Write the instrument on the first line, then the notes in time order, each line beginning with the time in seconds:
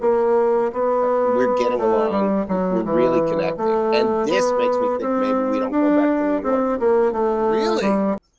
bassoon
0.00 A#3
0.72 B3
1.77 A3
2.09 G3
2.48 F#3
2.84 E3
3.56 A3
4.28 B3
5.00 C4
5.70 D4
6.43 C4
6.79 A#3
7.12 A3
7.80 G3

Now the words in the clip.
open. We're getting along. We're really connecting. And this makes me think maybe we don't go back to New York. Really?